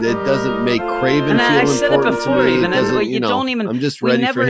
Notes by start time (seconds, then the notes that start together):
0.00 G3 G4 A#4 D#5
0.76 A3 F4 C5 F5
1.16 D#5
1.54 A#3 D5
1.92 A#4
2.28 F3 D#4 C5
2.63 A4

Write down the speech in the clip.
It doesn't make Kraven And feel I said it important before, to me. even, it and doesn't, you you, know, don't even- I'm just we ready never for